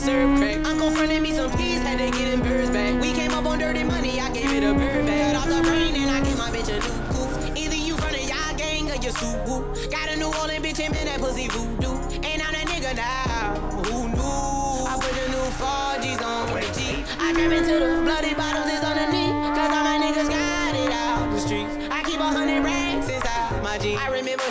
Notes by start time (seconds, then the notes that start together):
0.00 C#4
0.50 D#4
1.49 B3
4.40 C#4
4.92 D4
5.45 E4
5.92 C#4
6.41 D4
17.20 E4
18.19 D4
22.12 C#4